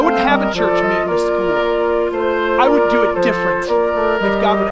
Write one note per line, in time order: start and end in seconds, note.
0.00 0.26 A3
0.00 0.53 C4
0.00 0.26 C5
0.00 0.27 F5
0.26 0.52 G3
0.26 0.55 A#4
0.26 0.54 D#5
0.52 1.05 F3
0.52 4.19 F4
0.52 1.06 A4
0.52 0.81 D5
0.81 1.07 D#5
1.06 2.11 A#3
1.06 2.10 A#4
1.06 2.11 D5
2.11 2.61 A3
2.11 2.62 C5
2.11 2.64 C5
2.61 3.14 A#3
2.61 3.13 A#4
2.61 3.15 D5
3.13 3.67 F3
3.13 3.65 A4
3.13 3.66 C5
3.66 3.93 A#3
3.66 4.70 A#4
3.66 4.18 D5
3.94 4.20 A3
4.19 4.70 G3
4.19 4.70 G4
4.19 4.70 D#5